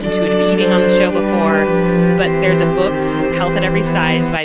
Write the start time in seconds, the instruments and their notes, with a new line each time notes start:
0.00 cello F#3, viola D4, violin A4 D5
0.59 violin C5
1.08 cello G3, violin G4 B4
1.67 cello F3
2.20 cello E3, viola C4, violin C5
2.77 cello D#3
3.30 cello E3
3.84 viola B3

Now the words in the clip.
intuitive eating on the show before, but there's a book, Health at Every Size by